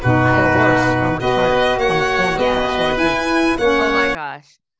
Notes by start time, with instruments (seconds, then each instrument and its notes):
0.00 tuba B2, saxophone D#4, oboe F#4, violin B4
1.19 tuba B3, saxophone F#4, oboe B4, violin D#5
1.77 tuba A#3, oboe C#5, violin F#5
2.37 tuba B3, oboe B4, violin D#5
2.96 tuba E4, saxophone E4, violin G#5
3.58 tuba A#3, saxophone C#4, oboe C#5, violin F#5